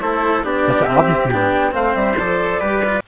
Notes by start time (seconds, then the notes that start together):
0.00 A3 E4 A4 C5
0.43 B3 D4 G4 D5
0.85 C4 E5
1.29 B3 D4 G5
1.71 A3 C4 C5 F5
1.94 G3 E5
2.17 F3 A4 D5
2.60 G3 G4 B4
2.84 F4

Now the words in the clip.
das Abendmahl.